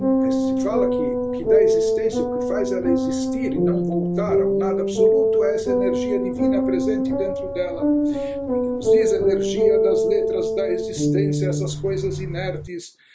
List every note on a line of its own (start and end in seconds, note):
0.00 0.71 C4
0.72 1.42 B3
1.45 2.12 A3
2.12 2.83 B3
2.84 3.54 C4
3.56 4.26 F3
4.27 4.95 G3
4.95 5.65 A3
5.65 6.36 B3
6.38 7.08 C4
7.09 7.79 C#4
7.79 8.12 D4
8.12 8.47 C#4
8.47 8.82 B3
8.84 9.19 A3
9.20 9.56 G3
9.56 10.96 A3
10.96 11.66 D3